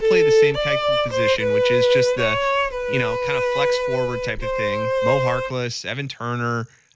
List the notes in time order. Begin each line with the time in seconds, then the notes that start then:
0.00 A4
0.54 D5
1.10 C5
1.38 B4
2.17 C#5
2.70 B4
4.40 C5